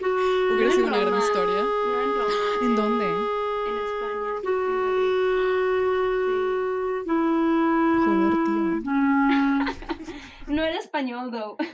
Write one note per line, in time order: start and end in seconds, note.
0.00 0.88 F#4
0.89 4.42 G#4
4.43 7.05 F#4
7.05 8.82 E4
8.82 9.70 C#4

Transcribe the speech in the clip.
Hubiera sido una gran historia. No en Roma. ¿En, dónde? En España, en Madrid. Sí. Joder, tío. no era español, though.